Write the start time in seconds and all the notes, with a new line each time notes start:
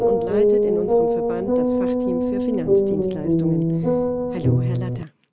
0.00 A#3
0.29 G#3
0.87 A#3
1.46 B3
2.66 G3
2.96 F#3
3.24 E3
3.83 B3
4.43 B2